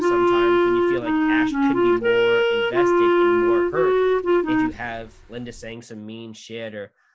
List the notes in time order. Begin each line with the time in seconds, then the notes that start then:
0.00 F4
1.02 D#4
1.50 C#4
1.73 F4
2.01 A#4
2.73 F4
3.71 F#4
4.23 F4
4.43 D#4